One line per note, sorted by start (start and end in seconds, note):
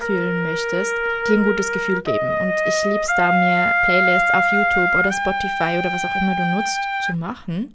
0.00 2.03 A#4
2.06 3.07 D#5
3.07 5.09 F5
5.09 7.13 G5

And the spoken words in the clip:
fühlen möchtest, dir ein gutes Gefühl geben. Und ich lieb's da, mir Playlists auf YouTube oder Spotify oder was auch immer du nutzt zu machen.